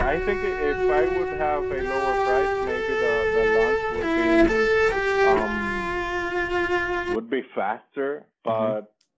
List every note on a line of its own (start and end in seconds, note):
0.00 1.79 F#4
1.79 2.67 G4
2.67 4.02 A4
4.02 4.47 E4
4.48 4.91 A4
4.91 5.35 G4
5.38 7.16 F4